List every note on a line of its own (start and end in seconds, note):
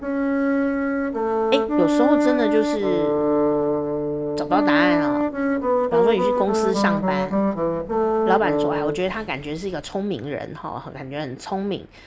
0.00 1.12 C#4
1.13 1.67 A3
1.67 2.79 D4
2.80 4.48 D3
4.48 5.31 D4
5.31 5.59 C#4
5.60 5.88 B3
5.90 6.15 A#3
6.15 6.43 B3
6.46 6.73 A3
6.73 7.01 G3
7.01 7.29 F#3
7.30 7.54 G3
7.54 7.82 E3
7.88 8.40 A3
8.40 8.96 D3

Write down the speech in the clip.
诶，有时候真的就是找不到答案啊。比方说，你去公司上班。老板说：“哎，我觉得他感觉是一个聪明人，哈，感觉很聪明。